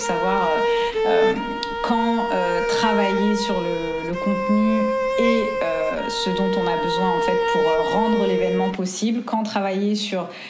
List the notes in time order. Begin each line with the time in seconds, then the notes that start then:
0.00 A#4
0.93 A4
1.36 A#4
4.13 C5
5.96 A#4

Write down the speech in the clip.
savoir quand travailler sur le, le contenu et euh, ce dont on a besoin en fait pour euh, rendre l'événement possible, quand travailler sur